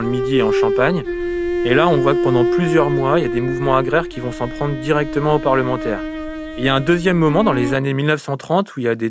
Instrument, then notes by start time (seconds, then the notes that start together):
viola
0.00 G4
1.03 F4
4.11 D#4
7.26 C#4